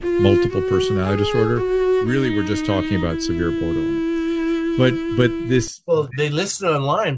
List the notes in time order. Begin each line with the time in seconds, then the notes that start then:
0.03 F4
0.50 F#4
1.04 G#4
1.56 F#4
2.05 D#4
3.08 E4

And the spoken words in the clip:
multiple personality disorder, really we're just talking about severe borderline. But but this well, they listed online.